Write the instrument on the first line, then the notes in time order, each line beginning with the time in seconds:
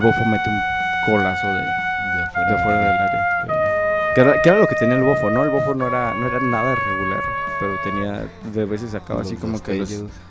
trumpet
0.00 F#5
2.34 F5
3.48 D#5
5.78 C#5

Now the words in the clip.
Bofo mete un colazo de, de afuera, de afuera del del aire. Que, que era, que era lo que tenía el Bofo, ¿no? El Bofo no era, no era nada regular, pero tenía, de veces sacaba así como que los, destellos.